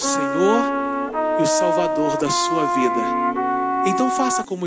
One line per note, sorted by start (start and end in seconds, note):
0.02 1.12 C#4
1.12 2.23 D#4
2.24 3.35 F4
3.35 4.44 F#4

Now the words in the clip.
Senhor e o Salvador da sua vida. Então faça como